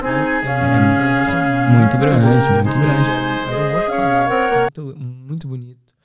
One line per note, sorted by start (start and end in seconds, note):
0.00 0.42 C4
0.00 0.44 D#4
0.00 2.20 G#4
0.00 0.45 G#5
0.44 2.62 C#4
0.44 1.25 C#4
0.44 2.21 F5
1.25 1.77 C#3
1.78 1.99 C#4
1.99 2.20 C4
2.20 2.63 A#3
2.20 2.62 A#4
2.20 2.63 G5
2.62 3.87 G#3
2.62 3.46 D#4
2.62 3.90 C5
2.62 3.47 G#5
3.47 4.26 G#4
3.47 3.89 D#5
3.87 4.28 C#4
3.87 4.69 C#5
3.87 4.28 F5
4.26 4.49 C4
4.26 4.68 A#4
4.26 4.69 F#5
4.49 4.69 A#3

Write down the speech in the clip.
Então é, é, é um hostel é muito, muito, grande, grande muito, muito grande. Era, um, era um orfanato, muito, muito bonito.